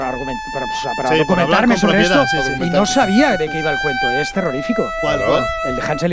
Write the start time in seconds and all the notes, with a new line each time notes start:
0.00 A5
1.72 G5
2.60 F#5
3.46 G5
4.35 E5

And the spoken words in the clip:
argument- para, o sea, para Sí, documentarme sobre esto sí, sí. y no sabía de qué iba el cuento. Es terrorífico. ¿Cuál, cuál? El de Hansel